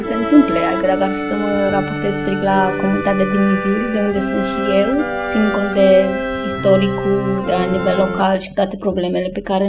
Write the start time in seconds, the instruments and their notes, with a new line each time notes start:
0.00 tuba C#4, cello E4, clarinet A4, oboe E5
0.83 tuba D4, cello D4, oboe F#5
1.68 tuba D3
2.47 tuba G3, clarinet B4, oboe D5
3.30 cello G4
4.13 tuba C4, clarinet C5, oboe E5
4.95 tuba B3, clarinet D5, oboe F5
5.74 tuba C4, clarinet C5, oboe E5
6.58 tuba C3, cello C4, clarinet G4
7.43 tuba F3, clarinet A4, oboe F5